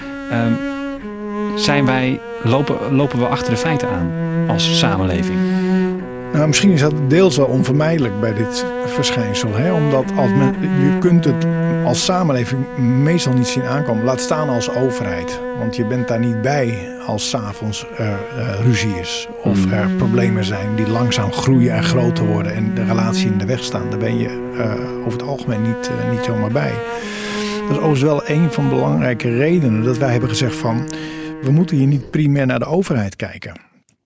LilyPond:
\new Staff \with { instrumentName = "cello" } { \time 4/4 \tempo 4 = 60 cis'4 gis4 ais4 b4 | e4 fis4 b,2 | b4. a8 g8 fis8 e4 | b1~ |
b4. ais2 fis8~ | fis8 b4 e4 fis4 b,8~ | b,4. b4 ais8 gis4 | ais4 dis2. | }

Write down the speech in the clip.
Um, zijn wij, lopen, lopen we achter de feiten aan als samenleving? Nou, misschien is dat deels wel onvermijdelijk bij dit verschijnsel. Hè? Omdat als men, je kunt het als samenleving meestal niet zien aankomen. Laat staan als overheid. Want je bent daar niet bij als s'avonds er uh, ruzie is. Of mm. er problemen zijn die langzaam groeien en groter worden. En de relatie in de weg staan. Daar ben je uh, over het algemeen niet, uh, niet zomaar bij. Dat is overigens wel een van de belangrijke redenen dat wij hebben gezegd van... we moeten hier niet primair naar de overheid kijken.